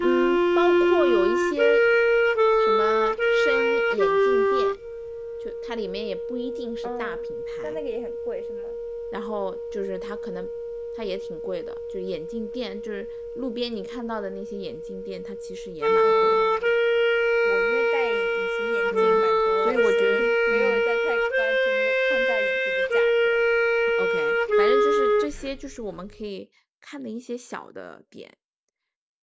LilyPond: \new Staff \with { instrumentName = "clarinet" } { \time 4/4 \tempo 4 = 76 f'2 ais'4 a'4 | ais'4 g'4 ais'2~ | ais'1~ | ais'1~ |
ais'1 | a'4 ais'2. | a'4 ais'2 c''4~ | c''4 ais'2 gis'4 | }